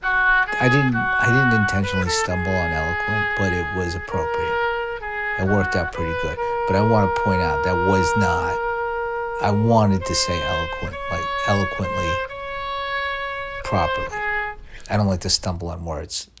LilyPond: \new Staff \with { instrumentName = "oboe" } { \time 4/4 \tempo 4 = 132 fis'4 gis'4 fis'2 | b'8 a'8 gis'2.~ | gis'4 ais'2 gis'4 | fis'4 b'4 ais'2~ |
ais'1~ | ais'2 c''2 | cis''2 c''4 cis''4~ | cis''2 c''4 gis'4 | }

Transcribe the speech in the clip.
I didn't I didn't intentionally stumble on eloquent, but it was appropriate. It worked out pretty good. But I want to point out that was not I wanted to say eloquent, like eloquently properly. I don't like to stumble on words.